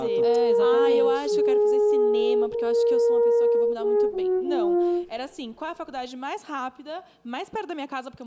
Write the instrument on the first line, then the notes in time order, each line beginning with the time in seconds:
horn
0.00 A#4
1.21 G#4
2.51 A#4
3.78 G#4
4.12 F#4
4.43 F4